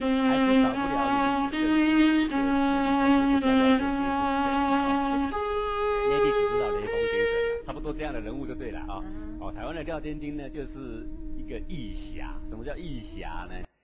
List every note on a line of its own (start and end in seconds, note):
0.00 0.74 C4
0.74 1.50 C#4
1.52 2.28 D#4
2.30 3.42 C#4
3.42 3.79 C4
3.79 5.31 C#4
5.31 6.83 G#4
6.86 7.61 A#4
7.61 13.65 D#4